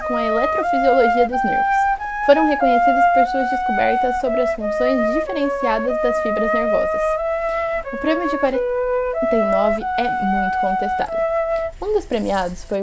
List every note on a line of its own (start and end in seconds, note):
0.00 0.62 D#5
0.62 1.27 F5
1.31 1.97 G5
1.98 2.60 G#5
2.60 3.24 F5
3.24 4.22 F#5
4.23 4.56 E5
4.60 5.25 D#5
5.25 5.87 C#5
5.87 7.17 D#5
7.17 7.82 E5
7.84 8.49 C#5
8.52 9.13 B4
9.13 9.79 E5
9.79 11.06 F#5
11.06 11.71 E5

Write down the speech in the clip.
com a eletrofisiologia dos nervos. Foram reconhecidos por suas descobertas sobre as funções diferenciadas das fibras nervosas. O prêmio de 1989 é muito contestado. Um dos premiados foi